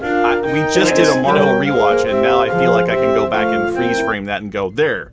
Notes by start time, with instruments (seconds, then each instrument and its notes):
0.00 double bass D4, horn F4 A#4, clarinet F5
0.42 horn D#4, double bass D#4, clarinet G5
0.83 double bass C4, horn C5, clarinet G#5
1.24 double bass G3, horn A#4 C#5, clarinet G5
1.64 double bass G#3, horn G#4 C5, clarinet F5
1.88 double bass A#3
2.06 double bass C4, horn G4, clarinet E5
2.46 horn G#4, clarinet F5
2.52 double bass F3
2.88 double bass C4, horn G4, clarinet E5
3.31 double bass A3, horn F4, clarinet F5
3.73 double bass C4, horn A#4, clarinet G5
3.94 horn E4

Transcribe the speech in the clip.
I, we just I did guess, a you Marvel know- rewatch, and now I feel like I can go back and freeze frame that and go there.